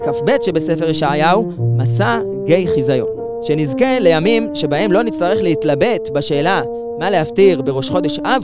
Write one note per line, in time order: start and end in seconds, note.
0.00 0.51 A#3
0.51 1.04 D#3
1.05 1.57 F3
1.57 2.10 A#2
2.10 2.63 G3
2.63 3.16 A3
3.17 3.66 A#3
3.66 4.18 C4
4.21 4.73 D4
4.75 5.25 D#4
5.25 6.30 A3
6.31 7.37 A#3
7.39 7.87 C4
7.87 8.40 D4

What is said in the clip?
כ"ב שבספר ישעיהו, מסע גיא חיזיון. שנזכה לימים שבהם לא נצטרך להתלבט בשאלה מה להפטיר בראש חודש אב